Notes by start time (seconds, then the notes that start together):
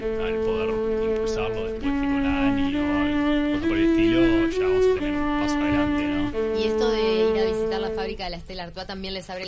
0.00 A3
1.82 C#4
2.71 D4
3.62 E4
4.52 F#4
4.99 D4
6.33 A3